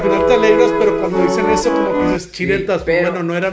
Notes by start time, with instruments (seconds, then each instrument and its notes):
0.00 bassoon E3, saxophone E4, violin G#4, flute B4
1.10 bassoon F#3, saxophone C#4, violin F#4, flute A4
1.39 saxophone D4
1.62 bassoon G#3, saxophone C#4, violin E4, flute B4
1.91 saxophone B3, violin D4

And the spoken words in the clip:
final te alegras, pero cuando dicen eso como que dices, chiletas, pues, bueno, no era